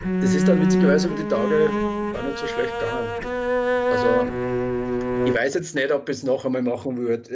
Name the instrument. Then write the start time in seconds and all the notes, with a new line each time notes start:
cello
0.03 F#3
1.07 G#3
2.14 A#3
3.22 B3
4.29 B2